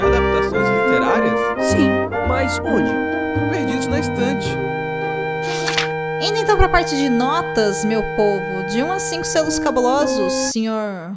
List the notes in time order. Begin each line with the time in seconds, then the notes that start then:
0.00 G3 G4 A#4 D5
0.51 A3 F4 C5 F5
1.05 A#3 D5
1.31 A#4
1.55 C4 D#4 G4 D#5
2.10 A#3 D4 A#4 F5
2.64 D#4 G5
3.68 D#3
9.44 D#4
9.99 C4 C5 G#5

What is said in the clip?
adaptações literárias? Sim, mas onde? Perdidos na estante. Indo então para a parte de notas, meu povo, de 1 a 5 selos cabulosos, senhor